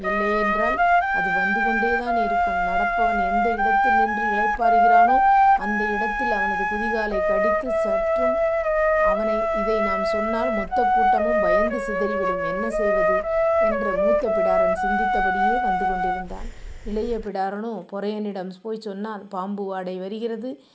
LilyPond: \new Staff \with { instrumentName = "flute" } { \time 4/4 \tempo 4 = 118 dis''4. f''8 g''2 | f''2. g''4 | gis''4 f''4 g''4 gis''4~ | gis''2 dis''4 e''4~ |
e''4 dis''4 e''2~ | e''4 fis''4 dis''4 cis''4~ | cis''4 dis''4 e''4 cis''8 d''8 | e''4 fis''2. | }